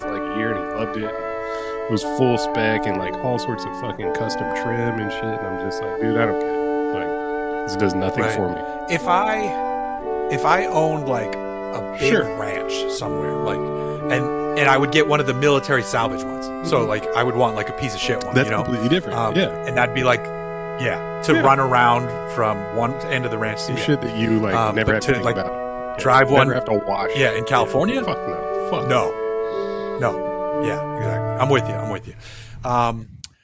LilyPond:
<<
  \new Staff \with { instrumentName = "flute" } { \time 4/4 \tempo 4 = 60 d''4 e''4 fis''8 g''16 fis''16 a''4 | g''2 fis''2~ | fis''4 g''4 fis''4 e''4~ | e''4 d''2. |
e''2 dis''4 e''4~ | e''1~ | e''4 dis''4 e''4 cis''4 | d''4 cis''4 d''4 e''4 | }
  \new Staff \with { instrumentName = "viola" } { \time 4/4 a'1 | b'4 a'2.~ | a'4 b'4 fis'4 b'4 | a'8 g'8 fis'4 a'4 b'4 |
c''2 b'2~ | b'1~ | b'2. a'4~ | a'1 | }
  \new Staff \with { instrumentName = "trombone" } { \time 4/4 fis'4 e'4 d'4. cis'8 | d'4 e'4 d'2~ | d'1 | cis'4 a4 fis'4 g'4~ |
g'4 fis'2 gis'4~ | gis'1~ | gis'4 fis'4 e'2 | fis'4 e'4 d'2 | }
  \new Staff \with { instrumentName = "tuba" } { \time 4/4 d'4 cis'4 d'4 fis4 | a16 b8. cis'4 d'2 | cis'4 b4 a4 g4 | a4 d4 d'4 g4 |
c'4 a4 b4 e4~ | e1~ | e4 b4 gis4 a8 g8 | fis8 g8 a8 g8 fis8 d8 a,4 | }
>>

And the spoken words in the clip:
for like a year and he loved it and it was full spec and like all sorts of fucking custom trim and shit and I'm just like dude I don't get it. Like this does nothing Right. for me. if I if I owned like a big Sure. ranch somewhere, like and and I would get one of the military salvage ones. So Mhm. like I would want like a piece of shit one, That's you know, completely different. Um, yeah. and that'd be like yeah to Yeah. run around from one end of the ranch to Some shit that you like Um, never have to, to, think like, about. Yeah. drive one, never have to wash. Yeah, in California? Fuck no. Fuck No, no, yeah, exactly. I'm with you. I'm with you. Um,